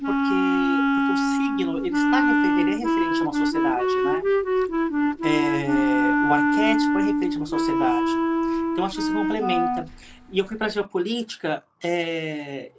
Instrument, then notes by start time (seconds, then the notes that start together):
clarinet
0.00 C#4
1.89 D4
2.80 E4
3.29 D4
3.51 E4
3.75 F#4
4.21 G4
4.43 F#4
4.68 E4
4.89 D4
5.19 E4
5.62 D4
7.49 E4
8.92 D#4
9.36 B3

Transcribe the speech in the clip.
Porque, porque o signo ele está ele é referente a uma sociedade, né? É, o arquétipo é referente a uma sociedade. Então, acho que se complementa. E eu fui para a geopolítica, é...